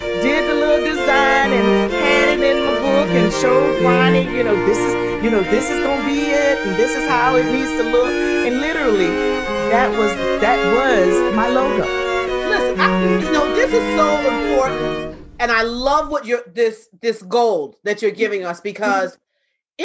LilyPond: <<
  \new Staff \with { instrumentName = "violin" } { \time 4/4 \tempo 4 = 127 d''4. dis''8 f''4 dis''4 | f''4 d''4 dis''8 d''8 c''4~ | c''4 ais'2 f''4~ | f''4 g''2.~ |
g''4 gis''4 fis''2~ | fis''4 f''8 dis''8 f''4 cis''4~ | cis''4 fis''8 f''8 dis''4 cis''4 | dis''4 f''2 dis''4 | }
  \new Staff \with { instrumentName = "violin" } { \time 4/4 ais'2 c''4 ais'4 | c''4 ais'2. | a'4 f'2 ais'4~ | ais'1~ |
ais'2. gis'4 | c''4 cis''8 c''8 cis''4 gis'4 | ais'8 b'8 cis''4 b'4 ais'8 gis'8 | fis'4 b'4 ais'8 gis'8 fis'4 | }
  \new Staff \with { instrumentName = "viola" } { \time 4/4 f'2. g'4 | f'2 dis'8 f'8 g'4 | f'8 dis'8 d'2~ d'8 dis'8 | f'8 d'8 dis'2.~ |
dis'4 f'4 dis'2 | gis'4. fis'8 gis'4 f'4 | fis'2.~ fis'8 f'8 | dis'2 d'4 ais4 | }
  \new Staff \with { instrumentName = "cello" } { \time 4/4 ais2 a4 g4 | a4 ais8 a8 g8 f8 dis4 | f4 ais,2 ais8 c'8 | d'8 ais8 dis'2 dis4 |
dis'4 d'4 dis'4 c'4 | gis4 cis'2~ cis'8 b8 | ais8 gis8 ais4 b4 fis4 | b8 ais8 gis4 ais4 dis4 | }
>>